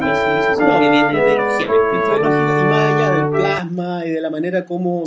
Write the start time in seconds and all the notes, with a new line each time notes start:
0.00 C#4 E4 A4 G5
0.57 D4 F5
1.11 G#3 B3 B4 E5
1.38 D5
1.65 A3 E4 A4 C#5
2.17 D3 D5
2.23 F#4
3.31 G4 E5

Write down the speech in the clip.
ni el silicio, sino No. que viene de los genes. Biológica y más allá del plasma y de la manera como...